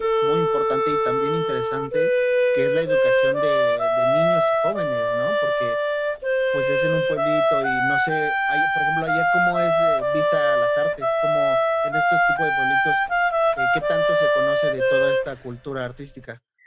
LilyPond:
\new Staff \with { instrumentName = "clarinet" } { \time 4/4 \tempo 4 = 126 a'1 | b'2 c''4 d''4 | e''2 d''2~ | d''4 c''2 e''4 |
fis''4 g''2 f''4 | e''4 d''2 e''4~ | e''4 f''4 g''4. f''8 | e''8 f''8 d''2 c''4 | }